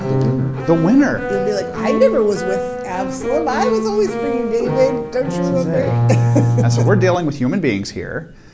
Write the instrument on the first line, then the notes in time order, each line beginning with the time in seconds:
double bass
0.00 C3
0.60 C4
1.16 B3
1.76 A3
2.34 B3
2.92 C4
3.22 A#3
3.49 A3
4.09 A#3
4.68 D#3
5.25 F3
5.84 A#2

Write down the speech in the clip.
The winner. The winner. You'll be like, I never was with Absalom. I was always for you, David. Don't you This is remember? it. and so we're dealing with human beings here